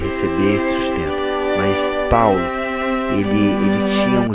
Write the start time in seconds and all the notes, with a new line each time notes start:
0.00 C4 E4 G4 C5
1.05 B3 D4 D5
2.12 C4 E5
3.19 G3 B3 D5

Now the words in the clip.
receber esse sustento. Mas Paulo, ele, ele tinha um